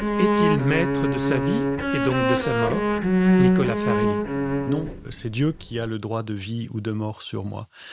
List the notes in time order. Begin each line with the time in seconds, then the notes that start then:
0.00 G#3
0.58 C#3
1.80 C#4
2.10 C4
2.40 A#3
2.71 G#3
3.02 F#3
3.65 G#3
4.25 C#3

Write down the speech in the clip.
est-il maître de sa vie et donc de sa mort? Nicolas Farelli. Non, c'est Dieu qui a le droit de vie ou de mort sur moi.